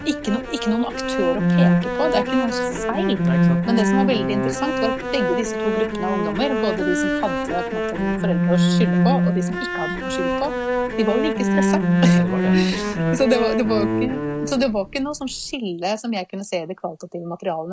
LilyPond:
\new Staff \with { instrumentName = "cello" } { \time 4/4 \tempo 4 = 132 d'8 c'8 ais4 c'4 f4 | b4 c'8 b8 a8 g8 f4 | g4 c4 c'4 b4 | a4 gis4 a4 d'4 |
c'8 ais8 a8 g8 f2~ | f4 f'4 c'4 b4 | a4 g4 f4 fis4 | gis8 e8 a4 a,4 d4 | }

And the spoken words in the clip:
Ikke, no, ikke noen aktør å peke på. Det er ikke noens feil. Ja, ikke? Men det som var veldig interessant, var at begge disse to gruppene av ungdommer, både de som hadde på en måte en foreldre å skylde på, og de som ikke hadde noen å skylde på, de var jo like stressa. Ja, det var det, ja. Så det var, det var ikke, så det var ikke noe sånn skille som jeg kunne se i det kvalitative materialet